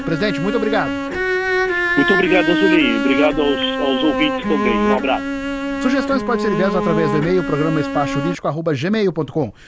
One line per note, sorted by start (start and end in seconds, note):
0.00 1.11 C#4
1.15 1.69 F#4
1.69 2.24 F4
2.25 2.80 D#4
2.80 3.31 C#4
3.31 4.42 C4
4.43 4.98 G#3
4.98 6.09 C#4
6.11 7.22 G#3
7.25 8.35 C#4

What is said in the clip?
Presidente, muito obrigado. Muito obrigado, Azulinho. Obrigado aos, aos ouvintes também. Um abraço. Sugestões podem ser enviadas através do e-mail programa espaçojurídico.gmail.com.